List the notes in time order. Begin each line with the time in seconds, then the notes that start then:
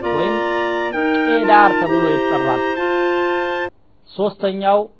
0.00 A#3 F4 D5 A#5
0.92 D#4 A#4 G5
1.40 F4 A5
1.85 E4 G4 C5 A#5
2.76 F4 A5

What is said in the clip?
ወይም ቄዳር ተብሎ ይጠራል። ሶስተኛው